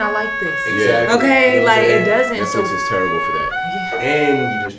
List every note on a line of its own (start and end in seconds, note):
0.00 1.17 C#5
1.18 2.36 E5
2.37 3.50 C#5
3.50 4.68 F#5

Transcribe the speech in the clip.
I like this. Exactly. Okay, You know like it doesn't. Netflix so is terrible for that. yeah. And you just